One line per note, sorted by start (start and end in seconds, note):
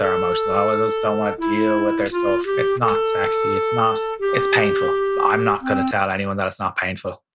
0.00 1.38 A4
1.38 2.08 E4
2.10 2.44 F4
2.44 2.79 G4
2.80 4.19 A4
4.19 5.58 G4
5.59 5.91 C4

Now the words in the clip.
our emotions. A lot of us don't want to deal with their stuff. It's not sexy. It's not, it's painful. I'm not going to tell anyone that it's not painful.